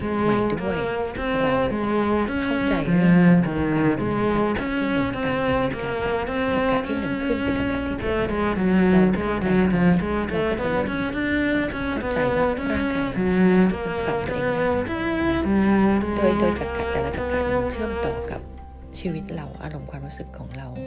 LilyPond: \new Staff \with { instrumentName = "cello" } { \time 4/4 \tempo 4 = 105 gis4 ais4 c'4 gis4 | cis'4 f4 dis4 gis4 | cis'4 c'4 ais4 c'4 | cis'2 a8 gis8 fis4 |
gis8 fis8 f8 gis8 a8 b8 cis'8 d'8~ | d'8 cis'8 b4 cis'4 fis4 | ais4 b4 e'4 g4 | gis4 ais4 b4 ais4 | }